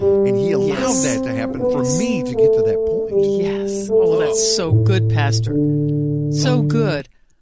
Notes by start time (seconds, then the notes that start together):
0.00 G3
0.76 C4
1.59 B3
2.34 A3
3.10 G3
3.88 A3
4.69 A2
5.47 D3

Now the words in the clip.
And he allowed Yes. that to happen for Yes. me to get to that point. Yes. Oh, Oh. that's so good, Pastor. So good.